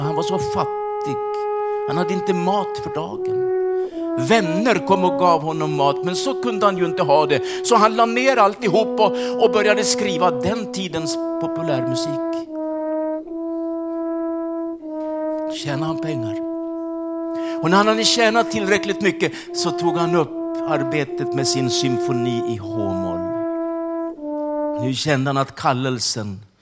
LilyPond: \new Staff \with { instrumentName = "horn" } { \time 4/4 \tempo 4 = 77 gis'1 | fis'4 e'8 dis'8 cis'4 fis'4~ | fis'2. b4~ | b2 e'2 |
dis'4 e'2 dis'4 | e'1~ | e'4 f'4 e'4 f'4~ | f'4 e'2 d'4 | }